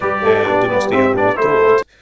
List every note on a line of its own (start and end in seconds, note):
0.00 0.22 G3
0.00 0.45 G4
0.00 0.22 B4
0.00 0.91 D5
0.22 0.45 A3
0.22 0.45 A4
0.45 0.66 B3
0.45 0.68 D4
0.45 1.36 G4
0.66 0.89 G3
0.66 0.91 B3
0.91 1.14 C4
0.91 1.15 C4
0.91 1.14 E5
1.15 1.37 B3
1.15 1.35 D4
1.15 1.37 D5
1.35 1.83 A3
1.35 1.81 E4
1.35 1.83 A4
1.35 1.83 C5